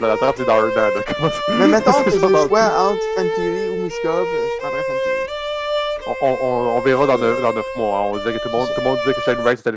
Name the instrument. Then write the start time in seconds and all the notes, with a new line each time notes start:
violin
0.00 A#4
0.37 C5
1.06 D5
1.78 C5
2.13 G4
2.49 A4
3.89 A#4
4.59 C5
5.27 D5
6.01 C5
8.12 D5